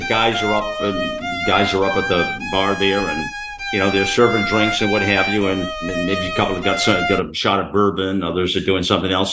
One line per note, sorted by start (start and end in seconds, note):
0.00 0.29 G5
0.32 0.60 F5
0.60 1.20 D#5
1.21 1.81 F5
1.81 2.39 G5
2.39 3.58 G#5
3.58 4.18 G5
4.19 4.78 F5
4.78 5.38 G5
5.41 6.61 D#5
6.62 7.20 F5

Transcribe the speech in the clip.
guys are up. Uh, guys are up at the bar there, and you know, they're serving drinks and what have you, and, maybe a couple have got some, got a shot of bourbon, others are doing something else.